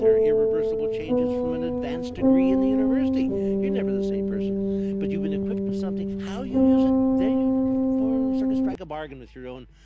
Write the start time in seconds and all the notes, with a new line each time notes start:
0.00 A3
1.08 B3
2.21 C4
3.28 G3
6.53 C4